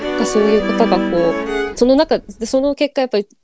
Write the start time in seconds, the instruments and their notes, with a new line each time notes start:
0.00 cello B3, viola D4, violin F#4 D5
0.31 cello A3, viola C#4
0.56 cello G3, viola B3, violin E4
1.15 cello A3, viola C#4, violin C#5
1.45 violin G#4 F#5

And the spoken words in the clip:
がそういう方がこう、その中でその結果やっぱり